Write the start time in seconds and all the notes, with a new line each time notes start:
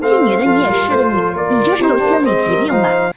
0.00 A3 C4 C5 F5
0.43 F3 F4 A4
0.64 G3 A#4
0.89 A3 C5
1.12 F3 A4
1.32 A#3 A#4 D5
1.77 C4 D#4 G4 C5
1.98 A#3 D4
2.22 G#3 C4 C5 D#5
2.46 G3 A#4
2.68 F3 D#4 C5 F5